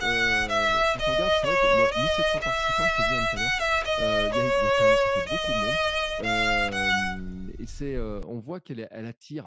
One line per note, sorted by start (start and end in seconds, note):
0.00 0.48 F#5
0.48 0.96 E5
0.99 1.44 D#5
1.44 1.91 C#5
1.91 2.39 D#5
2.41 3.36 E5
3.36 3.59 F#5
3.59 3.83 E5
3.84 4.32 D#5
4.32 5.26 C#5
5.26 6.22 D#5
6.23 6.71 F5
6.71 7.19 F#5